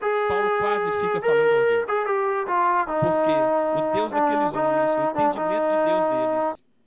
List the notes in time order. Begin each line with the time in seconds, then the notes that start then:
0.01 G#4
1.22 A#4
1.88 G#4
2.05 G4
2.47 F4
2.87 D#4
4.11 D4
4.54 D#4
5.14 D4
5.36 D#4